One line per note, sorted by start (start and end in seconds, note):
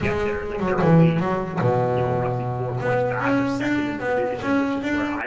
0.00 0.60 G#3
0.60 0.80 F#3
0.81 1.19 E3
1.19 1.59 F#3
1.60 2.80 B2
2.80 3.20 B3
3.20 3.59 C#4
3.59 3.99 D4
3.99 4.39 B3
4.41 4.81 C#4
4.82 5.21 D4